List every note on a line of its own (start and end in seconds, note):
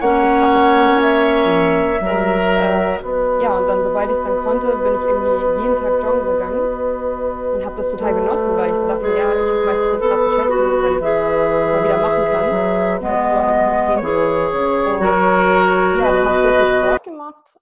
0.00 2.00 A#3
0.00 1.98 C#4
0.00 2.00 C#5
0.00 1.00 F#5
1.01 2.99 E5
1.98 3.00 F#3
1.98 8.98 F#4
2.05 3.02 A#4
2.99 7.99 B3
2.99 15.02 B4
2.99 10.99 D#5
7.99 8.99 A3
9.00 10.00 G#3
9.00 9.99 G#4
9.99 11.00 B3
9.99 10.49 A4
10.49 10.99 F#4
11.00 12.50 E3
11.00 13.00 G#4
11.00 13.00 E5
12.50 13.00 F#3
13.00 14.01 G#3
13.00 14.00 B3
13.00 13.96 D#5
13.96 14.51 E3
13.96 15.96 C#5
14.03 14.99 G#4
14.51 14.99 C#3
14.99 15.97 F#3
14.99 16.97 F#4
14.99 16.02 A#4
15.97 16.97 B2
15.97 16.97 B4
15.97 16.97 D#5